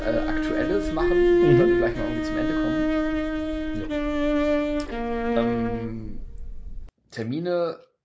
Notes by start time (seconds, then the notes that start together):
0.00 D#4
0.98 F4
1.94 D#4
3.89 D4
4.90 A#3